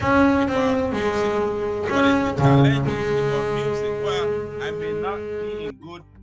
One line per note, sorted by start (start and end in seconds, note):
0.00 0.48 C#4
0.48 0.92 C4
0.92 1.87 G#3
1.89 2.37 C#4
2.38 2.85 C#3
2.85 5.70 G#3